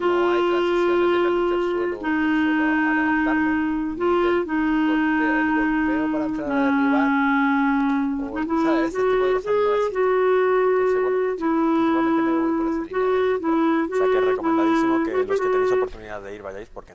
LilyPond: \new Staff \with { instrumentName = "clarinet" } { \time 4/4 \tempo 4 = 121 f'1 | dis'1 | f'4 dis'2.~ | dis'4 cis'2.~ |
cis'8. dis'16 e'4 fis'4 gis'4 | fis'2. e'4~ | e'2 fis'4 e'4 | fis'4 e'4. fis'16 g'16 fis'4 | }